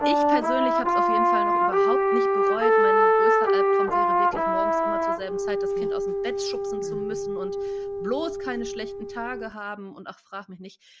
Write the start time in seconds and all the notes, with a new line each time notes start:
0.00 D4
0.41 E4
0.85 F4
1.72 G4
2.59 A4
3.45 G4
3.90 F4
4.35 E4
5.19 G4